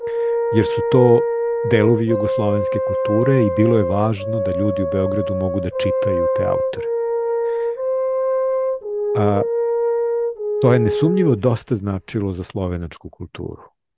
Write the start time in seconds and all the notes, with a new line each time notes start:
0.00 A#4
2.07 C5
4.16 C#5
5.71 C5
6.74 A#4
7.76 C5
8.81 G#4
9.32 A#4
10.36 G#4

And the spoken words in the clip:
Jer su to delovi jugoslovenske kulture i bilo je važno da ljudi u Beogradu mogu da čitaju te autore. A, to je nesumnjivo dosta značilo za slovenačku kulturu,